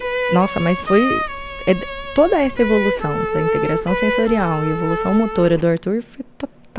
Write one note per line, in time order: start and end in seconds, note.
0.00 0.41 B4
0.41 0.84 C#5
0.86 1.27 D#5
1.27 2.56 C#5
2.56 2.99 B4
2.99 3.85 A4
3.86 4.25 B4
4.25 5.54 A4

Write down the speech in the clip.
nossa, mas foi. É, toda essa evolução da integração sensorial e evolução motora do Arthur foi total